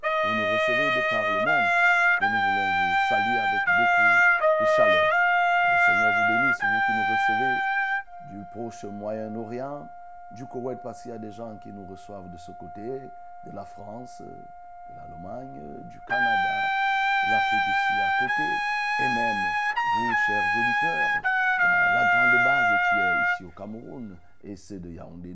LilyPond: \new Staff \with { instrumentName = "trumpet" } { \time 4/4 \tempo 4 = 82 dis''2 f''4 g''4~ | g''4 f''4 dis''4 f''4~ | f''4 g''2 f''4~ | f''1~ |
f''1~ | f''2 g''2~ | g''4 gis''2 ais''8 gis''8~ | gis''4 fis''8 f''2~ f''8 | }